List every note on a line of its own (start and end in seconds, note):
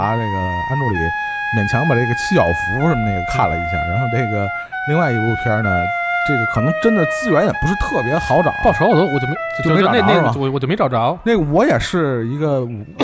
0.00 0.93 A#5
0.93 2.79 G#5
2.79 4.67 F5
4.71 5.62 F#5
5.62 6.55 F5
6.55 7.49 D#5
7.52 8.90 G#5
8.90 9.35 F#5
9.35 9.82 E5
9.86 10.33 F#5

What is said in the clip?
啊，这个安助理勉强把这个七小福什么那个看了一下，然后这个另外一部片儿呢，这个可能真的资源也不是特别好找。报仇我都我就没就没找着是吧我我就没找着那个我也是一个无